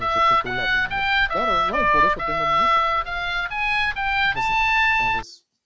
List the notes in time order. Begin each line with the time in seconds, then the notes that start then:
0.00 E5
0.45 F#5
0.90 G5
1.29 E5
1.72 D5
2.18 E5
3.05 F5
3.50 G#5
3.95 G5
4.35 A5